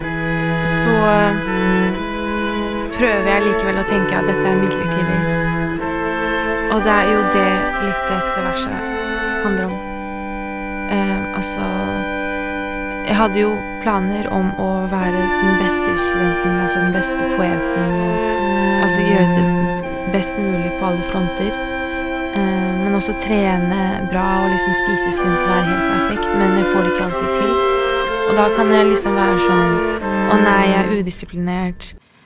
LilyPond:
<<
  \new Staff \with { instrumentName = "oboe" } { \time 4/4 \tempo 4 = 62 b'2. cis''4 | b'2 c''4 d''4 | e''4 fis''4 g''2~ | g''2.~ g''8 a''8~ |
a''8 g''2 a''4.~ | a''8 g''2.~ g''8~ | g''4 a''4 g''4 f''4 | e''4 f''8 e''8 d''4 c''4 | }
  \new Staff \with { instrumentName = "oboe" } { \time 4/4 gis'4. a'8 b'4 a'4~ | a'4 gis'4 a'4 g'4~ | g'4 a'4 b'2~ | b'2.~ b'8 d''8~ |
d''4. c''2~ c''8~ | c''1~ | c''2 d''8 e''8 a'8 b'8 | c''2 ais'4 a'4 | }
  \new Staff \with { instrumentName = "viola" } { \time 4/4 e'1 | fis'4 e'2 d'4 | c'2 d'2~ | d'2.~ d'8 f'8~ |
f'4. e'4 f'4.~ | f'8 e'2.~ e'8~ | e'4 f'4. e'8 f'4 | g'4 a'8 g'8 f'4 dis'4 | }
  \new Staff \with { instrumentName = "cello" } { \time 4/4 e4. fis8 gis4 a4 | d4 e4 a4 b4 | c'4 a4 g2~ | g2.~ g8 d'8~ |
d'8 ais4 c'8 ais8 a8 g8 f8~ | f8 c'2.~ c'8~ | c'4 f'4 b8 cis'8 d'4 | c'8 ais8 a4 ais8 a8 g8 fis8 | }
>>